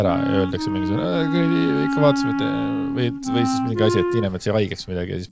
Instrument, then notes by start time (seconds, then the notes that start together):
clarinet
0.00 C#4
0.52 D#4
1.07 C#4
3.21 C4
3.72 F4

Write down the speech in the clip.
ära ja öeldakse mingisugune, ikka vaatasime, et või, või siis mingi asi, et Niinemets jäi haigeks midagi ja siis